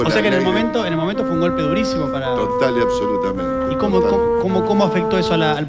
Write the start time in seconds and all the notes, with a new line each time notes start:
0.00 D#4
1.13 C4
2.23 B3
3.34 C4
3.90 A#3
4.47 A3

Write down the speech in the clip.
O sea que en el, momento, en el momento fue un golpe durísimo para... Total y absolutamente. ¿Y cómo, cómo, cómo, afectó eso al